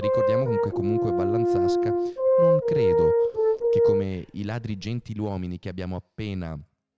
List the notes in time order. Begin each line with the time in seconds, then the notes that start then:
0.00 C5
0.45 A#4
0.72 F4
2.16 C5
2.61 A#4
3.34 A4
3.60 A#4